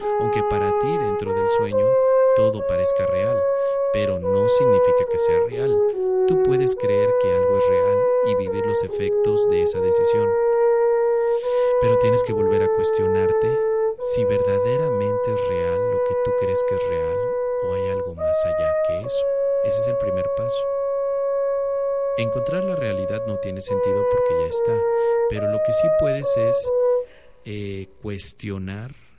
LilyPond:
\new Staff \with { instrumentName = "horn" } { \time 4/4 \tempo 4 = 71 gis'4. ais'8 c''4 cis''4~ | cis''4 b'4 ais'8 gis'8 fis'4 | b'2 ais'8 gis'4 ais'8~ | ais'4. b'4 a'4.~ |
a'8 b'2.~ b'8~ | b'4. dis''4 cis''4.~ | cis''1 | b'4 ais'4 dis''4 cis''8 b'8 | }